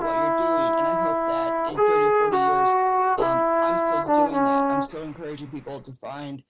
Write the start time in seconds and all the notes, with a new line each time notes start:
0.00 E4
1.77 G#4
2.32 F#4
3.20 E4
4.06 D4
4.31 C#4